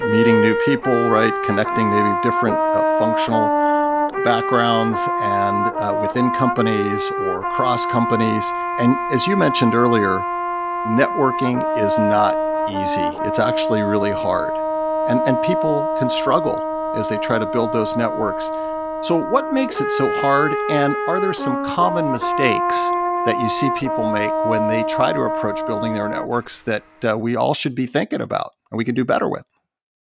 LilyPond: \new Staff \with { instrumentName = "trombone" } { \time 4/4 \tempo 4 = 73 ais'4 g'4 f'4 dis'4 | d'4 g'4 f'4 dis'8 f'8 | g'4 f'2.~ | f'2 dis'4. d'8 |
dis'1~ | dis'1 | gis'2 cis'8 dis'8 f'4~ | f'4 dis'2. | }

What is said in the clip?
Meeting new people, right? Connecting maybe different uh, functional backgrounds and uh, within companies or cross companies. And as you mentioned earlier, networking is not easy. It's actually really hard. And, and people can struggle as they try to build those networks. So, what makes it so hard? And are there some common mistakes that you see people make when they try to approach building their networks that uh, we all should be thinking about and we can do better with?